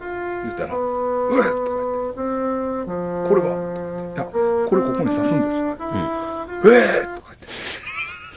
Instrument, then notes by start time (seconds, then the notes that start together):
bassoon
0.00 F4
0.69 B3
2.15 C4
2.86 F3
4.32 A#3
4.71 C4
5.03 D4
5.79 E4
6.47 F4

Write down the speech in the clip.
言ったら、うえとか言って、これは？とか言って、いや、これここに刺すんですわ。うん。ええとか言って、